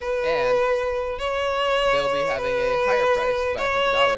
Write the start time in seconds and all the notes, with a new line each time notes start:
0.00 B4
1.19 C#5
2.37 B4
3.58 C#5